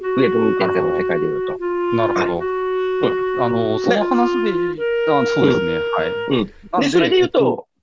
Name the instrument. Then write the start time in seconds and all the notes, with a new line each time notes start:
clarinet
0.00 F#4
1.58 F4
2.37 F#4
3.96 F4
4.76 A#4